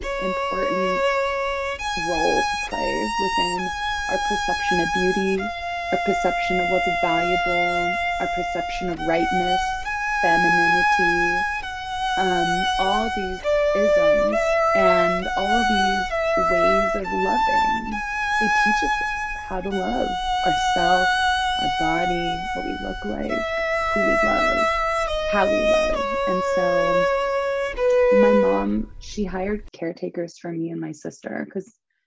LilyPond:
\new Staff \with { instrumentName = "violin" } { \time 4/4 \tempo 4 = 67 cis''2 gis''4 ais''4 | gis''2 f''2~ | f''2 fis''4 gis''4~ | gis''4 fis''2 d''4 |
e''4 fis''4 e''4 a''4 | gis''2 fis''2~ | fis''2 e''2 | dis''4 cis''2 b'4 | }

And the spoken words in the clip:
important role to play within our perception of beauty, our perception of what's valuable, our perception of rightness, femininity, um, all these isms and all these ways of loving. They teach us how to love ourselves, our body, what we look like, who we love, how we love. And so my mom, she hired caretakers for me and my sister because